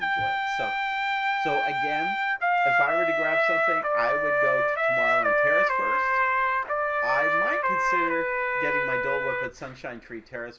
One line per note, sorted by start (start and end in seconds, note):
0.00 2.38 G5
2.40 2.87 F5
2.87 3.83 E5
3.83 4.76 D5
4.76 5.23 E5
5.23 5.69 D5
5.69 6.64 C5
6.68 7.62 D5
7.62 8.09 C5
8.09 9.52 B4